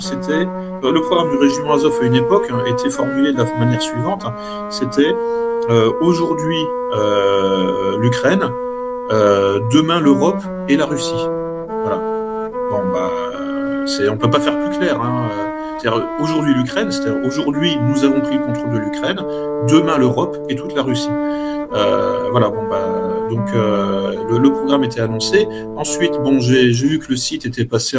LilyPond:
\new Staff \with { instrumentName = "bassoon" } { \time 4/4 \tempo 4 = 72 fis4 b4 ais4 b8 cis'8 | dis'4 gis4 ais4 b4~ | b1 | g8 fis8 e4 a4 b4 |
cis'4 d'4 dis'4 e'4 | cis'4 d'2 d4~ | d4 d'4 b4 a4 | g4 a4 a,4 d4 | }